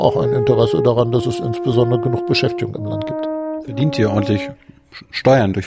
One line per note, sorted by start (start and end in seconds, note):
0.00 0.91 G#4
0.93 2.74 F4
2.74 3.64 D#4
3.64 4.55 C#4